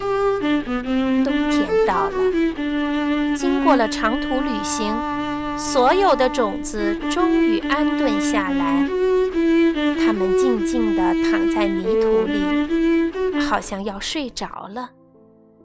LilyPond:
\new Staff \with { instrumentName = "viola" } { \time 4/4 \tempo 4 = 142 g'4 d'8 b8 c'4 d'4 | a'8 g'8 fis'8 e'8 d'2 | cis'4 d'2.~ | d'1 |
e'8 d'8 e'4 d'2 | cis'4 fis'4 e'4 d'8 e'8 | fis'4 e'2. | a4 d'4 e'4 fis'8 d'8 | }